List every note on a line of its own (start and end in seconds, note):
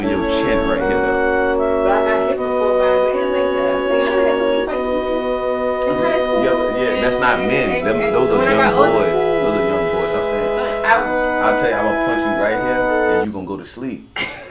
0.00 0.79 A3
0.00 2.34 C#4
0.00 0.78 E4
0.00 0.78 C#5
0.78 2.35 A#3
0.78 7.01 F#4
0.78 1.56 F#5
1.57 2.35 E5
2.34 3.12 B3
2.34 3.89 B3
2.34 3.14 D#5
3.12 4.68 C#4
3.12 4.67 C#5
3.89 4.67 A#3
4.67 7.01 B3
4.67 7.80 B3
4.67 7.79 D#5
7.01 7.79 F#4
7.01 12.87 B4
7.80 10.13 E3
7.80 10.93 G#4
7.80 10.91 E5
10.13 10.91 G#3
10.93 11.68 B3
10.93 11.69 D#4
10.93 11.70 F#5
11.68 12.46 E4
11.68 12.47 E4
11.68 12.48 G#5
12.47 13.25 B3
12.47 13.25 D#4
12.47 13.25 F#5
12.87 13.25 A4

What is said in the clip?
in your chin right here though. but I got hit before by a man like that. I'm telling fights with men in high school. Yeah, but yeah, and- that's not and- men. and- Them, those are young boys. too. Those are young boys. I'm saying. Son, I, I'll tell you, I'm gonna punch you right here, and you gonna go to sleep.